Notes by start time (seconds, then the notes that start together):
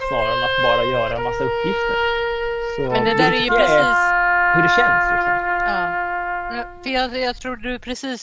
0.00 C5
1.16 A#4
2.90 A4
3.47 F4